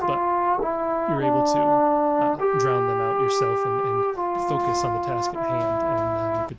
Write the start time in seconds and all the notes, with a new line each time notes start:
0.00 F4
0.61 E4
1.20 D4
2.40 G4
4.16 F4
5.34 E4